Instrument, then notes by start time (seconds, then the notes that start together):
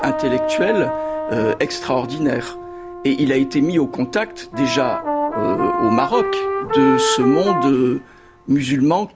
trombone
0.00 D#4
1.58 F4
4.52 E4
5.04 D4
5.30 E4
5.57 F4
6.12 G4
6.69 A4
7.20 G4
7.45 F4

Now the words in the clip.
intellectuelle euh, extraordinaire. Et il a été mis au contact déjà euh, au Maroc de ce monde musulman